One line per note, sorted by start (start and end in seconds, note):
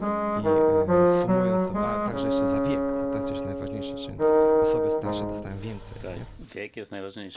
0.00 0.42 G#3
0.42 0.84 D#3
0.87 1.26 F3
1.26 1.69 F#3
1.73 2.11 G#3
2.11 4.13 C#3
4.18 5.02 D#3
5.02 5.44 G#2